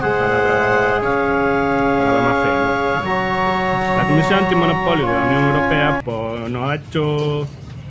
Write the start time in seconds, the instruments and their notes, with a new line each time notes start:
0.00 bassoon G#3, trombone G#4, viola C5, clarinet F#5
1.01 bassoon C#4, viola C#5, clarinet F5
3.02 bassoon F#3, trombone F#4, clarinet A#5
5.01 bassoon C#4, trombone F4, clarinet G#5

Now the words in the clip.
palabra, palabra más fea, ¿no? Bueno, la Comisión Antimonopolio de la Unión Europea, pues nos ha hecho,